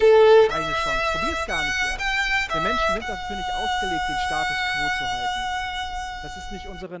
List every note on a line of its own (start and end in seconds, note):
0.00 0.49 A4
0.49 1.47 E5
1.47 1.97 F#5
1.98 2.48 G5
2.49 2.99 E5
3.01 6.83 F#5